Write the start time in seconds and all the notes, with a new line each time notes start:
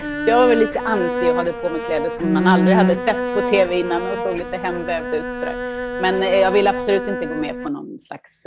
0.00 D4
0.75 B3
1.45 A#3
2.22 F#3
2.94 B3
3.65 A#3
4.40 B3